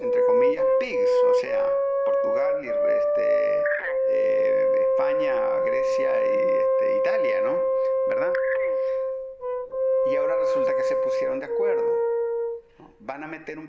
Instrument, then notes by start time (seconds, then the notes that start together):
horn
0.00 B4
0.56 C5
0.90 B4
1.44 C#5
2.65 D5
3.84 C5
9.39 B4
9.70 C5
11.47 A#4